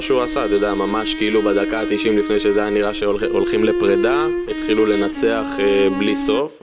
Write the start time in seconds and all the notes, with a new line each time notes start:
0.00 D#4
3.19 F4
4.49 D#4
5.14 C#4